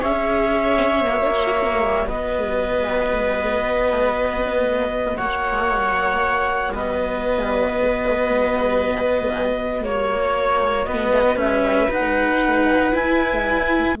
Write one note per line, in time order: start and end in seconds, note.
0.00 1.04 C#4
0.00 1.02 G#4
0.00 2.07 C#5
0.00 2.08 E5
1.02 2.05 A#3
1.02 12.91 F#4
2.05 5.16 B3
2.05 5.17 B4
2.05 5.17 D#5
5.17 6.75 A#3
5.17 6.72 C#5
5.17 6.72 F#5
6.74 9.83 B3
6.74 9.84 B4
6.74 9.84 D#5
9.83 10.86 A#3
9.83 10.84 C#5
9.83 10.87 C#5
10.84 11.35 B3
10.84 13.95 B4
10.84 11.36 D#5
11.35 11.87 C#4
11.35 11.91 E5
11.90 12.93 D#4
11.90 12.94 F#5
12.91 13.95 E4
12.91 13.95 G#5